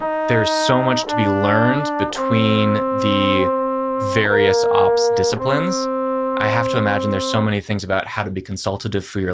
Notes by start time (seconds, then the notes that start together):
0.00 D#4
1.07 D4
2.15 C4
4.28 A#3
5.36 C4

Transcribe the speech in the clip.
there's so much to be learned between the various ops disciplines. I have to imagine there's so many things about how to be consultative for your